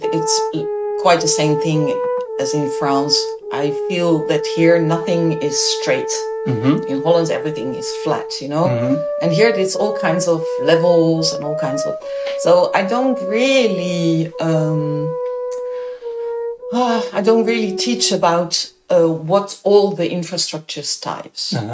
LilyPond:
\new Staff \with { instrumentName = "horn" } { \time 4/4 \tempo 4 = 105 a'4 gis'4 a'4 b'4 | a'2 gis'4 a'4~ | a'1~ | a'2. d''4~ |
d''4 cis''4 b'4. cis''8 | dis''4 cis''2.~ | cis''4 b'2. | ais'4 b'4 fis'2 | }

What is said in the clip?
It's quite the same thing as in France. I feel that here nothing is straight. In Holland, everything is flat, you know. And here there's all kinds of levels and all kinds of. So I don't really. Um, Ah, I don't really teach about uh, what all the infrastructures types.